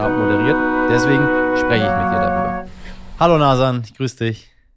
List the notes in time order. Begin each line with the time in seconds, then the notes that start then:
0.00 B2 D#4 F#4 B4
1.73 F#3 A#3 C#5